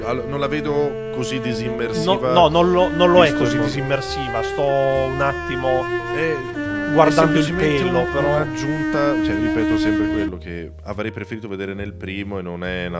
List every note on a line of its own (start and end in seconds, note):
0.00 2.79 A3
2.79 3.72 D4
3.73 4.67 G4
4.67 6.54 F4
6.54 7.47 D4
7.50 8.42 F4
8.42 10.29 D#4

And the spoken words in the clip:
Non la vedo così No, disimmersiva. no, non lo, non lo è così modo- disimmersiva. Sto un attimo È, guardando è il pelo, un- però. un'aggiunta, cioè ripeto sempre quello che avrei preferito vedere nel primo e non è una